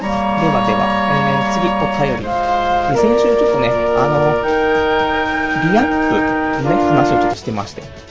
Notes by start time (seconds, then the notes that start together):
0.00 G3 A#3 C#5 A#5
2.21 G#3 F4 C5 F5
2.92 A#3 A#4 D5
3.71 A#2
4.42 D#3 D#4 G5
5.87 D#4
6.62 D4 F4 F5